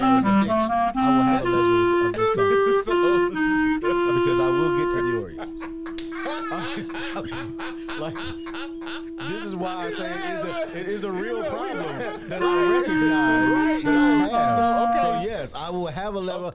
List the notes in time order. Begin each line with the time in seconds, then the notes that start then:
0.00 C4
0.22 G3
0.47 A3
0.68 A#3
0.94 C4
1.42 F4
2.15 A4
2.35 G4
2.87 F4
3.31 D#4
3.81 F4
5.24 E4
12.38 F4
12.85 D#4
13.81 D4
14.29 A#3